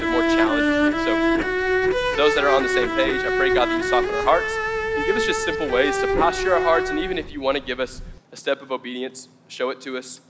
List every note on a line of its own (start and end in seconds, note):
0.00 0.47 E4
0.47 0.92 D4
0.92 1.39 E4
1.42 1.89 F#4
1.91 2.14 B4
2.14 2.38 A4
2.38 2.60 G4
2.60 2.84 F#4
2.85 3.09 E4
3.10 3.58 F#4
3.58 3.80 E4
3.80 4.04 F#4
4.04 4.27 G#4
4.27 5.69 A4
5.69 6.16 G4
6.21 7.16 F#4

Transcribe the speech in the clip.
It more challenges me. So, for those that are on the same page, I pray, God, that you soften our hearts and give us just simple ways to posture our hearts. And even if you want to give us a step of obedience, show it to us.